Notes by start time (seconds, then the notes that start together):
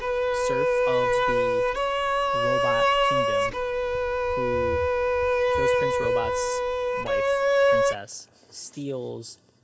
0.00 B4
1.74 C#5
3.52 B4
7.06 C#5